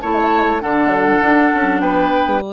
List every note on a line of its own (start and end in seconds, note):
0.00 0.62 A3
0.00 0.60 E4
0.00 0.62 C#5
0.00 0.60 A5
0.60 1.20 D3
0.60 2.42 D4
0.60 1.81 A4
0.60 1.80 F#5
1.20 1.51 D4
1.53 1.80 C#4
1.80 2.40 B3
1.80 2.42 B4
1.80 2.40 G5